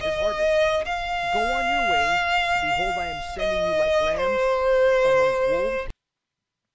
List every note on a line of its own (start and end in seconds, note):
0.00 0.85 D#5
0.85 3.38 F5
3.38 4.17 D#5
4.17 5.86 C5